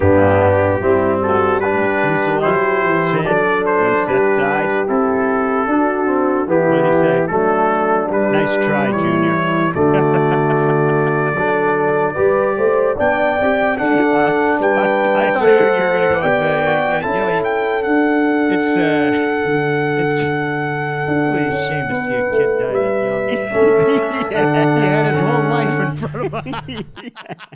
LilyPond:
<<
  \new Staff \with { instrumentName = "trumpet" } { \time 4/4 \tempo 4 = 74 g'4. a'8 b'4 c''4 | d''8 c''8 b'4 a'2 | g'4 a'4 b'4 cis''4 | d''1 |
g''4 fis''4 g''4 fis''4 | g''4 a''8 g''8 fis''2~ | fis''1 | e''2 fis''2 | }
  \new Staff \with { instrumentName = "horn" } { \time 4/4 d'4 e'8 fis'8 g'2 | a'4 g'2 fis'4 | e'4 d'2 e'4 | fis'2 a'4 b'8 c''8 |
d''4 a'4 b'4 c''4 | d''4 a'2.~ | a'2. b'4~ | b'4 a'2. | }
  \new Staff \with { instrumentName = "trombone" } { \time 4/4 b4 c'4 d'4 e'4 | d'2 e'4 d'8 c'8 | b4 a4 g2 | a2 d'4 g'4 |
d'8 g'8 d'2 a'4 | g'8 fis'8 e'4 d'2~ | d'1~ | d'4 cis'4 d'4 cis'4 | }
  \new Staff \with { instrumentName = "tuba" } { \time 4/4 g,4 g2 fis8 e8 | fis4 g4 c'4 d'4 | e4 fis4 g4 e4 | d2 fis4 g8 a8 |
b8 c'8 d'4 g4 a4 | b4 cis'4 d'2 | d2 d'8 cis'8 b8 a8 | g4 a4 d2 | }
>>